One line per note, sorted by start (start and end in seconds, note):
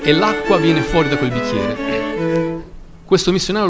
0.00 0.44 D4
0.00 1.29 A4
0.00 0.44 F#5
0.44 0.87 C#4
0.44 0.87 E4
0.44 0.65 A5
0.66 0.87 G5
0.87 1.08 D4
0.87 1.30 D4
0.87 1.30 F#5
1.09 1.31 C#4
1.29 1.75 G#3
1.29 1.75 B3
1.29 1.72 B4
1.29 1.51 E5
1.55 1.76 D5
1.74 2.16 A3
1.74 1.96 C#4
1.74 2.61 A4
1.74 2.16 C#5
1.96 2.17 D4
2.16 2.59 E3
2.16 2.61 E4
2.16 2.59 B4